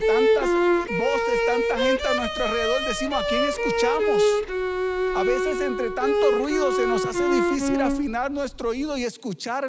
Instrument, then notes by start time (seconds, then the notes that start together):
violin
0.00 A4
0.41 F4
0.87 A#4
1.76 C5
1.98 D5
2.19 D#5
3.11 D5
3.56 A#4
3.98 G#4
4.48 F#4
5.99 G#4
6.49 F#4
7.13 F4
7.58 C#4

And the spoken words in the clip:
tantas voces, tanta gente a nuestro alrededor, decimos a quién escuchamos. A veces entre tanto ruido se nos hace difícil afinar nuestro oído y escuchar